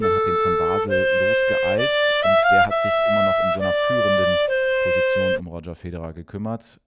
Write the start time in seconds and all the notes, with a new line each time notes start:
0.00 A4
0.88 C5
1.77 D5
2.22 E5
2.43 F5
2.69 E5
3.59 D5
4.48 C5